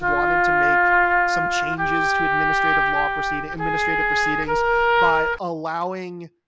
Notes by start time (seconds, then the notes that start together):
0.00 F4
1.77 G4
3.58 G#4
4.46 A#4